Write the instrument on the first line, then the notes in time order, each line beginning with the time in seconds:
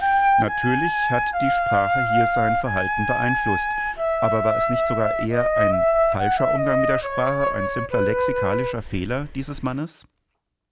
flute
0.00 G5
0.47 G#5
1.32 F5
2.64 G#5
3.96 E5
5.29 D#5
5.71 E5
6.16 F#5
6.37 E5
6.57 D#5
7.02 C#5
7.90 B4